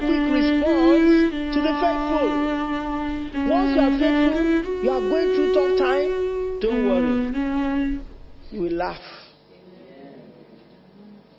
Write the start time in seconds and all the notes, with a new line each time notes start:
0.00 D4
0.65 E4
1.31 D4
3.33 C#4
3.99 D4
4.34 E4
4.63 F#4
6.69 B3
7.33 C#4